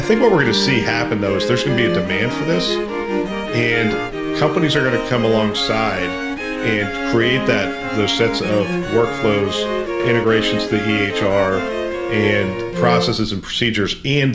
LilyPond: <<
  \new Staff \with { instrumentName = "violin" } { \time 4/4 \tempo 4 = 146 ais'2. c''4 | d''4 dis''2 ais'4 | dis''4 f''4 dis''2~ | dis''4. f''4 fis''4 gis''8 |
fis''8 f''4 dis''4 f''4.~ | f''8 gis''16 ais''16 gis''8 fis''8 f''4 dis''4 | cis''4 dis''4 f''4 dis''8 fis''8 | f''8 dis''8 cis''2 c''4 | }
  \new Staff \with { instrumentName = "violin" } { \time 4/4 f'4 g'2 gis'4~ | gis'4 ais'4. gis'8 f'8 d'8 | ais'8 gis'16 g'16 gis'4 g'4. ais'8~ | ais'8 c''4 cis''2 gis'8~ |
gis'2.~ gis'8 ais'8~ | ais'8 cis''2~ cis''8 c''4 | ais'4 gis'2 a'8 ais'8 | c''4. a'8 ais'4 a'4 | }
  \new Staff \with { instrumentName = "viola" } { \time 4/4 d'2 dis'2 | f'4 dis'8 cis'8 c'8 f'8 d'8 f'8 | ais8 dis'4 d'8 dis'2~ | dis'8 gis'2 cis'4 dis'8~ |
dis'8 cis'4 c'4 cis'4.~ | cis'8 dis'8 f'8 fis'8 gis'4. fis'8 | f'4 dis'4 cis'4 dis'8 cis'8 | c'8 f'2.~ f'8 | }
  \new Staff \with { instrumentName = "cello" } { \time 4/4 ais4 g4 dis4 gis4 | g8 f8 g8 dis8 gis4. g16 f16 | g8 dis8 ais8 ais,8 dis4. c'8~ | c'8 gis4 cis'4 ais4 c'8~ |
c'8 cis'4 gis4 cis'8 c'8 ais8 | gis8 fis8 f8 dis8 cis4 gis4 | ais4 c'4 cis'4 c'8 ais8 | a4 ais4 ais,4 f4 | }
>>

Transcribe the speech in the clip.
think what we're going to see happen though is there's going to be a demand for this and companies are going to come alongside and create that those sets of workflows integrations to the ehr and processes and procedures, and